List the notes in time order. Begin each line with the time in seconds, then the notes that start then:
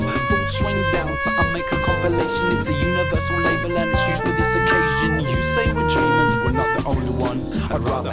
0.00 C#5
0.52 C5
1.05 C#5
1.57 C5
2.12 A#4
2.65 C5
3.14 C#5
3.68 C5
4.18 A4
5.23 C5
5.74 A#4
6.53 A4